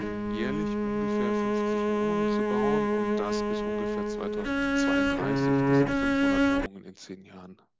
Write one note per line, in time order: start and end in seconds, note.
0.00 4.44 G#3
4.44 5.18 C#4
5.20 5.87 C#3
5.87 6.61 C#4